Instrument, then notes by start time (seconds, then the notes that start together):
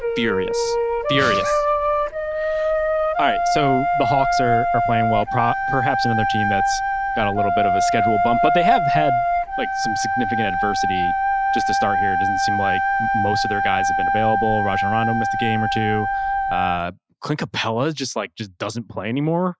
flute
0.00 A#4
1.03 D5
2.11 D#5
3.14 F5
5.25 G5
7.34 F5
9.45 G5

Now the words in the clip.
furious. Furious. All right, so the Hawks are are playing well. Pro- perhaps another team that's got a little bit of a schedule bump, but they have had like some significant adversity just to start here. It doesn't seem like most of their guys have been available. Rajon Rondo missed a game or two. Uh, Clint Capela just like just doesn't play anymore.